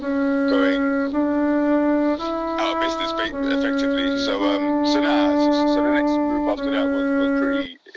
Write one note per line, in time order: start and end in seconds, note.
0.00 1.09 C#4
1.12 2.18 D4
2.18 3.27 E4
3.31 4.38 C#4
4.38 6.56 D4
6.56 7.65 C#4